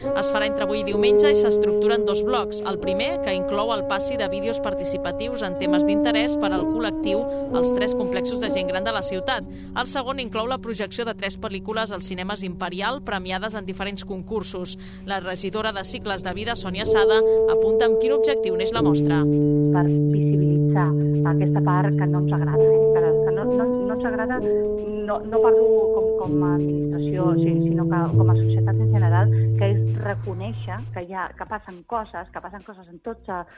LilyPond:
\new Staff \with { instrumentName = "tuba" } { \time 4/4 \tempo 4 = 64 cis'4 gis2 cis'4~ | cis'2 d'4 dis'8 cis'8 | b4 cis'4 fis2~ | fis1~ |
fis2 a2 | d1 | a4 b4 gis4 a4 | d4 e4 a,2 | }